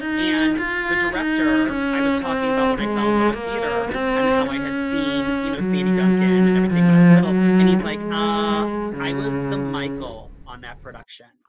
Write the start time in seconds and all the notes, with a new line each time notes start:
0.00 D#4
0.58 F4
1.13 D#4
1.68 C#4
2.22 C4
2.78 G#3
3.33 A#3
3.93 C4
4.46 C#4
5.59 F#3
6.70 F3
7.23 F#3
7.82 G#3
8.92 C#3